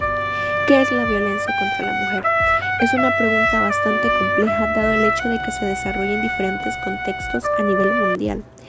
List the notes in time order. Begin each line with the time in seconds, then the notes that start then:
0.00 D5
1.47 G5
1.82 F#5
2.23 E5
2.61 F#5
2.79 G5
2.97 E5
3.69 D5
4.46 E5
5.19 F#5
7.43 D5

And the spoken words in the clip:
¿Qué es la violencia contra la mujer? Es una pregunta bastante compleja dado el hecho de que se desarrolla en diferentes contextos a nivel mundial.